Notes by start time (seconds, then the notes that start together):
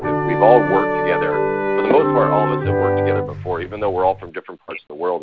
0.00 D3 D4 F#4 D5
0.66 F#3 A4
1.30 G3 B4
1.64 G4
1.96 D3 C4 A4
2.31 F#4
2.60 G2 B3 D4 G4